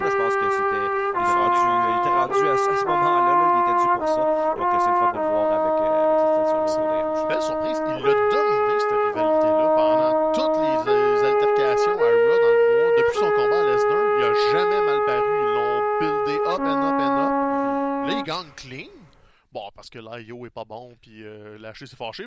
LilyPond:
\new Staff \with { instrumentName = "trombone" } { \time 4/4 \tempo 4 = 105 g'2 f'2 | g'4 f'2 dis'4 | f'4 dis'2.~ | dis'2 gis'2 |
dis'2. gis'4~ | gis'4 ais'2 gis'4~ | gis'1~ | gis'4 cis'2. | }